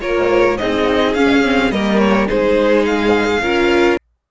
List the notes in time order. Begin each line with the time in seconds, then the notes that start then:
0.00 A#3 F4 A#4 C#5
0.57 C4 D#4 G#4 D#5
1.14 C#4 F5
1.43 C4
1.71 G3 A#3 A#4 D#5
1.98 C#5
2.26 G#3 D#4 G#4 C5
2.85 F5
3.41 C#4 F4 A#4